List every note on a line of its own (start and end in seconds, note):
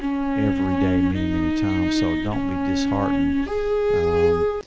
0.00 1.14 C#4
1.14 2.29 D#4
2.32 3.47 C#4
3.47 4.61 G#4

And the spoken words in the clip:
every day, many, many times. So don't be disheartened um,